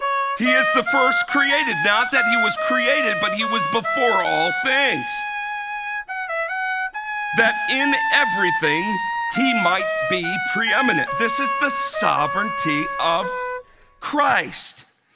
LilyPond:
\new Staff \with { instrumentName = "trumpet" } { \time 4/4 \tempo 4 = 141 cis''4 dis''4 f''4 fis''8 ais''8 | gis''8 fis''8 f''4 dis''2 | cis''4 e''4 fis''4 gis''4~ | gis''2~ gis''16 fis''8 e''8 fis''8.~ |
fis''16 gis''2 a''4.~ a''16~ | a''16 ais''4.~ ais''16 f''4 dis''4 | fis''4 gis''4 cis''2 | dis''8 cis''2~ cis''8 b'4 | }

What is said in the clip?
He is the first created. Not that he was created, but he was before all things. That in everything he might be preeminent. This is the sovereignty of Christ.